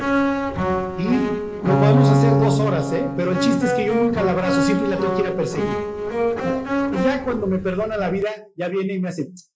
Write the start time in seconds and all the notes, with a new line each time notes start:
0.00 C#4
0.56 F#3
1.11 G#3
1.66 C#3
3.33 C#4
3.60 B3
3.87 A#3
4.15 F#3
4.42 C#4
4.97 F#3
5.58 G#3
6.10 A#3
6.39 C4
6.65 C#4
6.94 C4